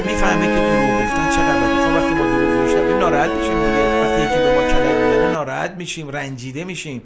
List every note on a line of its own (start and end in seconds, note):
0.00 1.08 G#3
0.00 1.10 D#4
0.00 1.07 C5
0.00 3.24 G#5
1.08 2.15 C#4
1.08 4.31 E4
1.08 2.15 C#5
2.15 3.23 B3
2.15 3.22 G#4
3.23 4.30 A3
3.23 4.29 C#5
3.23 5.35 F#5
4.29 5.35 B3
4.29 5.35 D#4
4.29 4.83 B4
4.86 5.35 A4